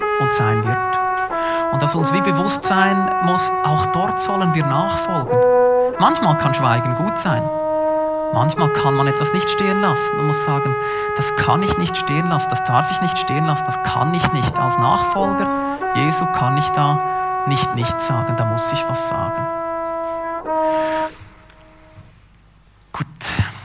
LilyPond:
\new Staff \with { instrumentName = "trombone" } { \time 4/4 \tempo 4 = 91 gis'4 fis'4 e'4 cis'4 | fis'2. e'4 | b4 e'2 dis'4~ | dis'4 gis'2.~ |
gis'2 fis'2~ | fis'2 f'4 cis'4 | fis'2. e'4~ | e'2. dis'4 | }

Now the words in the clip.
und sein wird. Und dass uns wie bewusst sein muss, auch dort sollen wir nachfolgen. Manchmal kann Schweigen gut sein. Manchmal kann man etwas nicht stehen lassen und muss sagen, das kann ich nicht stehen lassen, das darf ich nicht stehen lassen, das kann ich nicht. Als Nachfolger Jesu kann ich da nicht nichts sagen, da muss ich was sagen. Gut,